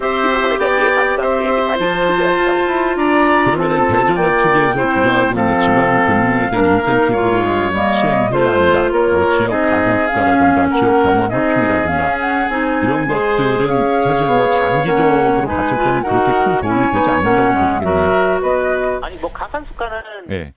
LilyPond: <<
  \new Staff \with { instrumentName = "flute" } { \time 4/4 \tempo 4 = 101 e''4 g''4 e''4 a''4~ | a''4 ais''4 a''4 g''4~ | g''4 f''2.~ | f''4 dis''4 c''4 cis''4 |
dis''4 f''4 fis''4 dis''4 | f''8 fis''8 gis''2 f''4~ | f''4 fis''4 gis''4 fis''4 | gis''4 fis''4 e''4 dis''4 | }
  \new Staff \with { instrumentName = "oboe" } { \time 4/4 c''4 d''4 c''2~ | c''4 d''4 a'4 d''4 | c''4 a'2 ais'4 | cis''2 c''4 ais'4 |
gis'2 ais'4 gis'4~ | gis'2 c''4 cis''4~ | cis''2 b'4 ais'4 | cis''2 ais'4 b'4 | }
  \new Staff \with { instrumentName = "clarinet" } { \time 4/4 g'2. f'4~ | f'1 | e'4 c'2 d'8 dis'8 | f'4 ais4 f'2 |
dis'4 cis'2 dis'4 | cis'4 dis'4 gis'2~ | gis'4 cis'4 dis'8 f'8 fis'4 | e'8 dis'8 cis'4 fis'2 | }
  \new Staff \with { instrumentName = "bassoon" } { \time 4/4 c'4 b4 c'4 f4 | f'8 e'8 d'4 c'4 ais4 | c'4 f2 ais4~ | ais8 gis8 g4 a4 ais4 |
c'4 cis'4 ais4 c'4 | cis'4 c'4 gis4 cis'4 | b4 ais4 gis4 dis'4 | cis'8 b8 ais8 gis8 fis4 b4 | }
>>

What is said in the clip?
이 부분에 대한 예산과 계획이 빨리 제출돼야 된다고 봅니다. 그러면은 대전협 측에서 주장하고 있는 지방 근무에 대한 인센티브를 시행해야 한다. 뭐 지역 가산 수가라든가 지역 병원 확충이라든가 이런 것들은 사실 뭐 장기적으로 봤을 때는 그렇게 큰 도움이 되지 않는다고 보시겠네요. 아니 뭐 가산 수가는 예.